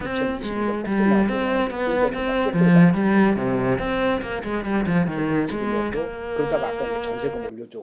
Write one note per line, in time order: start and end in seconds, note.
0.00 0.41 C4
0.42 0.85 G#3
0.86 1.28 G3
1.28 1.70 C4
1.70 2.12 B3
2.13 2.53 C4
2.53 2.94 F3
2.94 3.36 G3
3.36 3.78 C3
3.78 4.21 C4
4.21 4.42 A#3
4.43 4.64 G#3
4.64 4.85 G3
4.86 5.06 F3
5.06 5.49 D#3
5.50 5.93 G#3
5.94 7.49 A#3